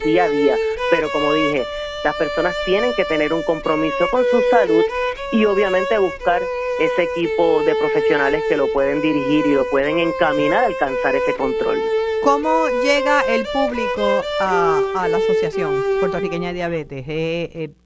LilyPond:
\new Staff \with { instrumentName = "violin" } { \time 4/4 \tempo 4 = 116 a'4. b'8 cis''4 d''4~ | d''2. cis''4 | b'4 a'8 b'8 cis''2 | b'2 a'2~ |
a'4 b'2 c''4~ | c''4 b'4 a'2 | b'4 c''4 d''8 b'8 c''8 d''8 | g'4 a'4 g'2 | }